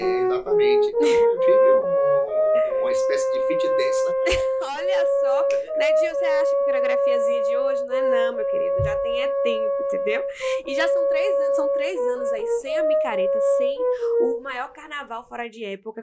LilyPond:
\new Staff \with { instrumentName = "horn" } { \time 4/4 \tempo 4 = 133 fis'4 gis'4 ais'4 c''4 | cis''4 dis''4 c''2~ | c''2~ c''8 cis''4.~ | cis''8 dis''4 cis''2~ cis''8~ |
cis''4. c''4 cis''4.~ | cis''2. c''8 cis''8~ | cis''2~ cis''8 b'8 cis''8 ais'8 | dis''4 cis''4. b'8 ais'4 | }